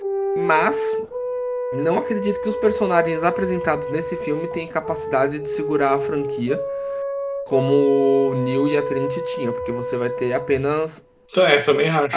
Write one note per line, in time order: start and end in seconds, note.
0.00 0.53 G4
0.53 1.06 A4
1.11 4.82 B4
4.82 5.35 A4
5.35 6.42 G#4
6.47 7.49 C#5
7.49 10.70 B4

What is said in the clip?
Mas não acredito que os personagens apresentados nesse filme tenham capacidade de segurar a franquia como o Neo e a Trinity tinham, porque você vai ter apenas É, também acho.